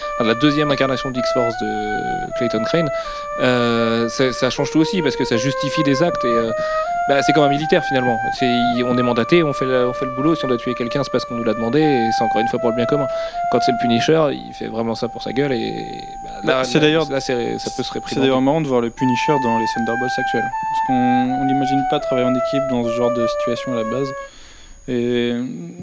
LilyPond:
\new Staff \with { instrumentName = "flute" } { \time 4/4 \tempo 4 = 79 d''4. e''8 fis''4 e''4 | d''2 ais'4 c''4 | d''8 dis''8 f''4 g''4 f''8 dis''8 | d''2.~ d''8 g''8~ |
g''8 e''4 f''4 g''4.~ | g''1~ | g''4 a''4 g''4 a''8 g''8 | fis''4 e''4 d''4 cis''4 | }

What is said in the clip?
de la deuxième incarnation d'X-Force de Clayton Crane. Ça, ça, change tout aussi parce que ça justifie des actes et bah, c'est comme un militaire finalement. On est mandaté, on fait, le, on fait le boulot. Si on doit tuer quelqu'un, c'est parce qu'on nous l'a demandé et c'est encore une fois pour le bien commun. Quand c'est le Punisher, il fait vraiment ça pour sa gueule et bah, là, c'est d'ailleurs, ça peut se réprimer. C'est d'ailleurs marrant de voir le Punisher dans les Thunderbolts actuels. Parce qu'on l'imagine pas travailler en équipe dans ce genre de situation à la base. Et...